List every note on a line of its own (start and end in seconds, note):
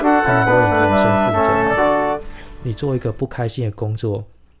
0.00 0.22 D4
0.00 0.25 F#4
0.00 0.45 A4
0.00 0.89 F#5
0.25 0.45 C#4
0.25 0.46 E4
0.45 0.67 B3
0.45 1.33 D4
0.45 1.31 B4
0.70 0.87 A3
0.87 1.30 G3
0.87 1.65 E5
1.32 1.75 A3
1.32 1.76 C#4
1.32 2.19 A4
1.67 2.21 D5
1.75 2.19 D3
1.75 2.19 F#4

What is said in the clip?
他们会为你人生负责吗？你做一个不开心的工作。